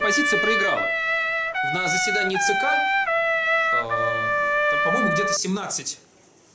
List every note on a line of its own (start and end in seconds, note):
0.00 0.76 D5
0.76 1.52 E5
1.53 2.30 F#5
2.33 3.06 G5
3.06 3.83 E5
3.89 5.37 D5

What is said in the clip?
позиция проиграла. На заседании ЦК, э, по-моему, где-то 17